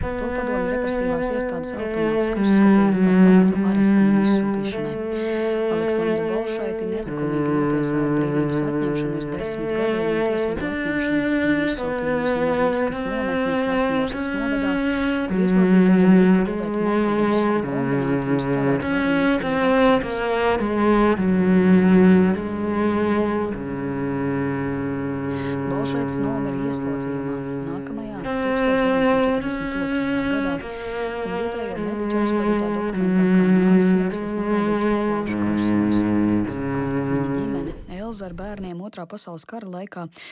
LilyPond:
\new Staff \with { instrumentName = "cello" } { \time 4/4 \tempo 4 = 51 b4. a8 g8 fis8 g4 | a2 d2 | a4 d'4 b4 c'4 | cis'4 fis4 gis4 cis4 |
cis'8 c'8 ais8 gis8 fis4 gis4 | cis1 | c'4 cis'4 ais4 gis4 | fis4 gis4 gis,4 cis4 | }